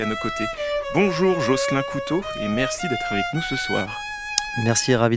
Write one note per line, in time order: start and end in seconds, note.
0.00 0.56 E5
0.56 0.83 D5
0.83 2.21 C#5
2.21 2.77 D#5
2.78 3.34 F5
3.34 3.87 F#5
3.87 4.98 G#5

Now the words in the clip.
à nos côtés. Bonjour Jocelyn Couteau et merci d'être avec nous ce soir. Merci, ravi